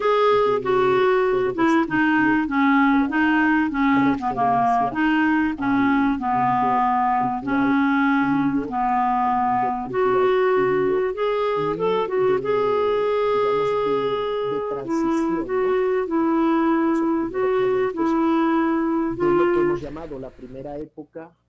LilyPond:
\new Staff \with { instrumentName = "clarinet" } { \time 4/4 \tempo 4 = 97 gis'4 fis'4. e'8 dis'4 | cis'4 dis'4 cis'8. b16 ais4 | dis'4 cis'4 b2 | cis'2 b2 |
fis'2 gis'4 a'8 fis'8 | gis'1 | e'4 fis'4 e'2 | fis'4 e'2 f'4 | }